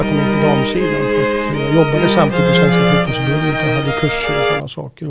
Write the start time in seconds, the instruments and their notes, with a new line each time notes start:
0.00 cello G3, viola D#4, violin A#4 D#5
0.75 cello G#3, violin G#4 C5
1.53 violin A#4 D#5
1.92 cello G3, viola F4
2.12 viola G4
2.29 cello F3, viola G#4, violin C5 F5
2.70 violin D5
3.05 cello D#3, viola A#4, violin D#5 G5
3.83 cello A#3, violin F5
4.22 viola G#4, violin D5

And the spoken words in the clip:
jag kom in på damsidan. För att eh, jag jobbade samtidigt på Svenska fotbollsförbundet och hade kurser och sådana saker.